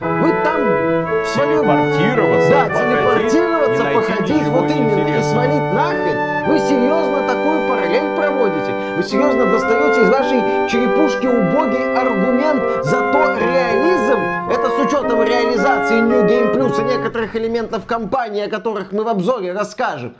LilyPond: <<
  \new Staff \with { instrumentName = "trumpet" } { \time 4/4 \tempo 4 = 112 b'2 cis''4 fis''4 | e''4 d''4 cis''2 | fis''2. a''4 | g''1~ |
g''4 e''4 f''4 g''4~ | g''4 e''2. | f''4 gis''2 cis''4 | dis''4 f''4 dis''4 cis''4 | }
  \new Staff \with { instrumentName = "horn" } { \time 4/4 gis'8 a'8 b'4 a'2 | gis'4 a'2.~ | a'1 | b'1~ |
b'4 g'4 a'4 g'4 | b'4 c''2.~ | c''2. ais'4 | gis'1 | }
  \new Staff \with { instrumentName = "trombone" } { \time 4/4 e'2. d'8 cis'8 | b4 fis'4 e'2 | d'1~ | d'1~ |
d'4 c'2 d'4 | g'1 | c'4 f'2. | dis'4 cis'4. c'8 cis'4 | }
  \new Staff \with { instrumentName = "tuba" } { \time 4/4 e8 fis8 gis8 e8 a4 d4 | e4 fis8 gis8 a2 | d2. fis4 | g1~ |
g4 c'8 b8 a4 b4 | g4 c'2~ c'8 ais8 | gis8 g8 f8 g8 gis8 f8 ais4 | c'4 cis'4 gis4 cis4 | }
>>